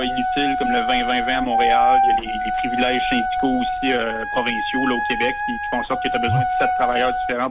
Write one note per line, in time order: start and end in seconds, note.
0.00 1.46 F#5
1.48 2.21 G5
2.23 4.03 F#5
4.03 5.86 G#5
5.88 7.32 F#5